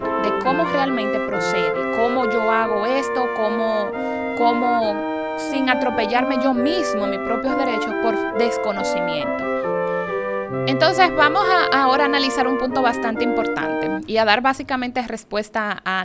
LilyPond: <<
  \new Staff \with { instrumentName = "trumpet" } { \time 4/4 \tempo 4 = 137 a'4 c''8 d''8 e''4 f''4 | e''4 f''4 d''2~ | d''4 f''2 g''4~ | g''2. d''4 |
e''4 f''4 g''4 f''4~ | f''4 e''4 d''2 | e''2 f''4 d''4~ | d''4 dis''4 f''4 g''4 | }
  \new Staff \with { instrumentName = "horn" } { \time 4/4 e'4 a'8 b'8 c''2~ | c''2 ais'2~ | ais'1~ | ais'4 d''4 dis''4 d''4~ |
d''8 c''8 b'8 a'8 g'4 c''4 | d''4. c''4. b'4 | c''2. ais'4~ | ais'4 gis'8 g'8 f'4 ais'4 | }
  \new Staff \with { instrumentName = "trombone" } { \time 4/4 c'4 f'4 g'4 a'4 | g'4 f'2.~ | f'4 dis'4 f'4 dis'4~ | dis'4 d'4 c'4 g'4~ |
g'4 f'4 e'2 | d'4 e'8 g'8 a'4 g'4~ | g'2 f'2~ | f'4 dis'4 ais4 dis'4 | }
  \new Staff \with { instrumentName = "tuba" } { \time 4/4 a8 g8 f4 c'4 f8 a8 | c'8 ais8 a4 ais2~ | ais4 c'4 d'4 dis'4~ | dis'8 d'8 c'8 b8 c'4 b4 |
c'4 d'4 e'4 a4 | b4 c'4 f4 g4 | c4 c'8 ais8 a4 ais4~ | ais4 c'4 d'4 dis'4 | }
>>